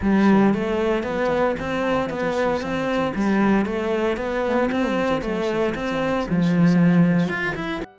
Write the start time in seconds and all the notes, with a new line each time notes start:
0.01 G3
0.54 A3
1.03 B3
1.59 C4
2.09 B3
2.61 C4
3.15 G3
3.65 A3
4.16 B3
4.71 C4
5.21 A3
5.74 C4
6.28 F3
7.29 F4
7.55 E4